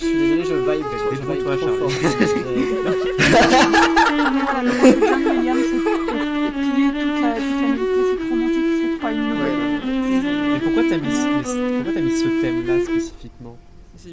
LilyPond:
\new Staff \with { instrumentName = "viola" } { \time 4/4 \tempo 4 = 147 e'4 fis'4 gis'4 fis'4~ | fis'4 gis'4 fis'2 | e'2 d'8 cis'8 b4 | e'2. d'4 |
cis'4 d'4 cis'4 fis'4 | e'2 d'2 | c'4 d'4 e'4 d'4 | b4 e'2 f'8 e'8 | }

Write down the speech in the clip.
suis désolé, je vibe, trop, je vibe débrouille-toi, trop Charlie. fort. Non, mais voilà, le fait que John Williams ait, ait- ait pillé toute la, toute la musique classique romantique, c'est pas une nouvelle. non, non, non. Mais pourquoi t'as mis, Mais- pourquoi t'as mis ce thème-là spécifiquement? J'ai